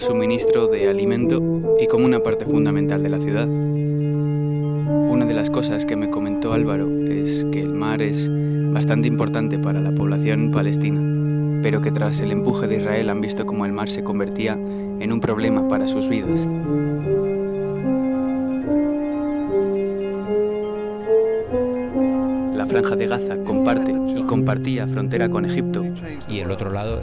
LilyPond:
\new Staff \with { instrumentName = "tuba" } { \time 4/4 \tempo 4 = 74 b8 a8 g8 e8 a4 d4~ | d2 d'2 | d1~ | d2. g4~ |
g2. c'4 | e8 d8 g4 c'4 d'4 | g4 gis4 a8 b8 c'4 | g4 c'4 c4 f4 | }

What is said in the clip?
suministro de alimento y como una parte fundamental de la ciudad. Una de las cosas que me comentó Álvaro es que el mar es bastante importante para la población palestina, pero que tras el empuje de Israel han visto como el mar se convertía en un problema para sus vidas. La franja de Gaza comparte y compartía frontera con Egipto. Y el otro lado